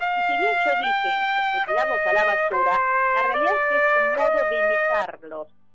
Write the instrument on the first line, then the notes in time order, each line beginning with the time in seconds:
trumpet
0.00 F5
0.82 G5
1.67 D#5
2.52 C5
3.33 D5
4.19 D#5